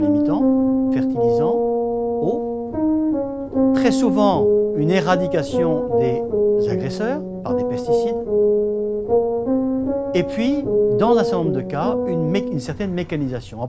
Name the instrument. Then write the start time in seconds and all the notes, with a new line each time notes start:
tuba
0.00 D4
0.38 C4
1.14 A#3
2.73 D#4
3.11 C#4
3.53 C4
4.33 G#3
5.10 C#4
5.52 B3
5.89 A#3
6.29 G#3
6.68 F#3
7.47 B3
7.86 A#3
8.26 G#3
9.08 A#3
9.45 C4
9.85 C#4
10.65 G#3
11.05 A#3
11.42 F#3
11.81 B3